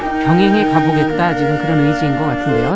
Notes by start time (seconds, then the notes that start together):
0.00 D#4 A#4 G5
0.55 D#3
1.09 A#3 D4 F5
2.47 A3 C5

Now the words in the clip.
병행해 가보겠다 지금 그런 의지인 것 같은데요.